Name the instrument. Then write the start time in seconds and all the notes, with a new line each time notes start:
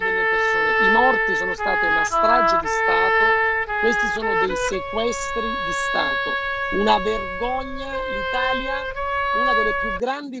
oboe
0.00 A4
1.58 G#4
2.10 E4
2.63 A4
3.67 G#4
4.21 A4
4.49 B4
4.71 C#5
7.92 C5
8.94 C#5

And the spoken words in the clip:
delle persone, i morti sono state una strage di Stato, questi sono dei sequestri di Stato. Una vergogna, l'Italia una delle più grandi